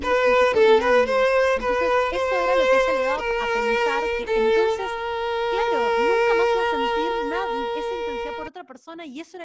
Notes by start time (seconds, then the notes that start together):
0.02 B4
0.54 A4
0.80 B4
1.06 C5
1.60 B4
2.12 C5
3.17 A#4
4.26 A4
4.77 A#4